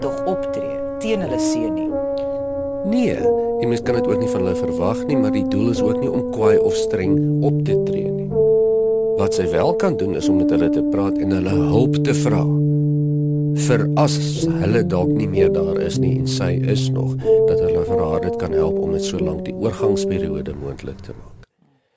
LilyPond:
\new Staff \with { instrumentName = "tuba" } { \time 4/4 \tempo 4 = 94 cis'2 dis'4 cis'4~ | cis'4 ais4 b2 | c'4 b4 a4 d4 | g4 a2. |
d'2 d2~ | d2~ d8 e8 f8 d8 | g4 c2 a4 | ais4 g4 fis4 g4 | }